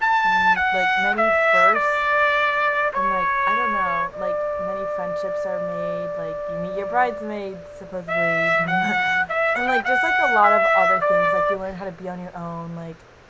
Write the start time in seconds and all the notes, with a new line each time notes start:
0.00 A5
0.56 F#5
1.17 E5
1.74 D5
2.93 C#5
4.10 D5
8.07 E5
8.67 F#5
9.29 E5
9.55 F#5
9.67 G5
9.84 F#5
10.43 E5
11.01 D5